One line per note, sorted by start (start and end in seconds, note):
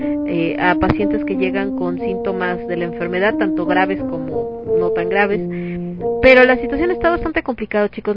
0.00 0.64 D4
0.64 0.97 D#4
0.99 1.32 D4
1.32 1.98 C4
1.98 3.28 A#3
3.28 3.62 D#4
3.65 3.98 D4
3.98 4.32 C4
4.32 4.65 A#3
4.65 5.31 A3
5.31 5.97 F3
6.00 7.30 A#3